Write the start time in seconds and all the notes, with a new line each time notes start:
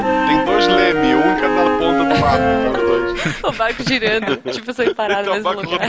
0.00 C4 D#4 C5 A5
0.46 D4 F4 A#4 F5
0.92 D#4 F#5
1.36 C4 G#4 G#5
1.81 C#4 F5
2.06 A#4
2.29 A3 C4 C5
2.61 D#5
2.70 A#3 F4 A#4 C#5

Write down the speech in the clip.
né? Tem dois leme, um em cada ponta do barco, então os dois. O barco girando, tipo, sem parar no Então, o mesmo barco lugar.